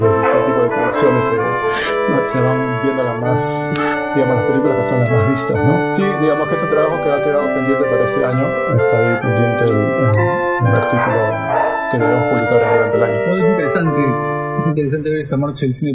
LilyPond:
<<
  \new Staff \with { instrumentName = "trumpet" } { \time 4/4 \tempo 4 = 130 a'4. b'8 c''4 d''4~ | d''4 cis''2 fis''4~ | fis''2 e''2 | fis''4 d''2 g''4 |
e''4 d''4 e''4 f''4 | g''4 e''4 a''4 g''4 | a''8 g''8 a''4 f''2 | e''2 d''2 | }
  \new Staff \with { instrumentName = "horn" } { \time 4/4 e'2 a'4 gis'8 a'8 | b'4 a'2.~ | a'4 b'2 a'4~ | a'2 b'8 c''8 d''4~ |
d''8 c''4 b'8 c''2 | d''4 c''2 d''4 | e''2 d''2~ | d''4 cis''4 a'2 | }
  \new Staff \with { instrumentName = "trombone" } { \time 4/4 c'4. d'8 e'4 f'4 | e'2. d'4~ | d'2. cis'4 | d'4 fis'4 g'2~ |
g'2. a'4 | g'2 f'2 | e'2 a'4 ais'4~ | ais'4 a'8 g'8 f'2 | }
  \new Staff \with { instrumentName = "tuba" } { \time 4/4 a2 d'8 c'8 b8 a8 | gis4 a2 d4 | d'8 cis'8 b8 a8 g4 a4 | d2 g8 a8 b8 g8 |
c'4 g4 c'8 b8 a4 | b4 c'4 f'4 b4 | cis'2 d'4 ais4 | g4 a4 d2 | }
>>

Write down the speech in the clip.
desde qué tipo de producciones se, se van viendo las más, digamos, las películas que son las más vistas, ¿no? Sí, digamos que es un trabajo que ha quedado pendiente para este año, está ahí pendiente el, el, artículo que debemos publicar durante el año. Bueno, es interesante es interesante ver esta marcha del cine